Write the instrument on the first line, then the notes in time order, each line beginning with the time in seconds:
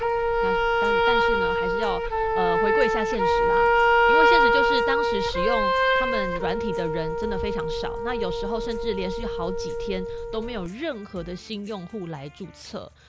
oboe
0.00 A#4
2.10 A4
3.17 A#4
5.33 C5
6.39 A#4